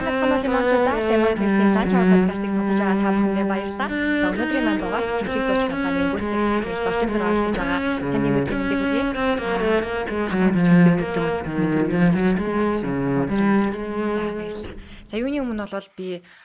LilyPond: \new Staff \with { instrumentName = "cello" } { \time 4/4 \tempo 4 = 131 c'4 b4 a4 g4 | fis4 g2.~ | g8 d'4 dis'4 ais4 c'8~ | c'8 cis'4 gis4 ais4 gis8~ |
gis8 cis'4 cis4 cis'4. | c'8 ais8 a8 ais8 gis8 fis8 f4 | ais4 dis4 f8 fis8 gis4 | cis4 g4 gis2 | }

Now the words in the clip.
Сайн байцгаана уу лимончуудаа. Lemon Press-ийн Lunch Hour podcast-ыг сонсож байгаа та бүхэндээ баярлалаа. За өнөөдрийн манд дугаарт Тэнхлэг зууч компанийн гүйцэтгэх захирал Должин сар оролцож байгаа. Танд энэ өдрийн мэндийг хүргэе. За та бүхэнд ч гэсэн энэ өдрийн мэнд төргий үзэгчтэн нас өдрийн мэнд төргий. За баярлалаа. За юуны өмнө бол би